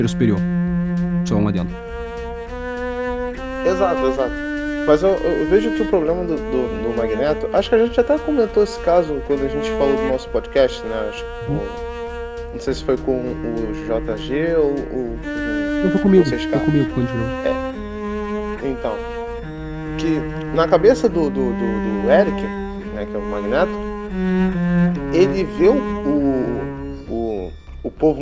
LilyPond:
\new Staff \with { instrumentName = "cello" } { \time 4/4 \tempo 4 = 71 f2 ais4 b4 | c'4 d'4 dis'4 a4~ | a4 ais2 a4 | ais2. dis4~ |
dis2 d'4 dis'4 | c'4 gis4 ais4 dis4~ | dis4 g2 gis4~ | gis8 fis8 f8 cis8 gis4 cis4 | }